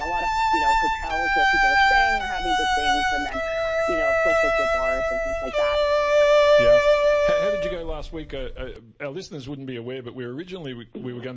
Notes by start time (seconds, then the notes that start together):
0.00 A5
1.10 G5
2.20 F#5
3.32 E5
5.53 D5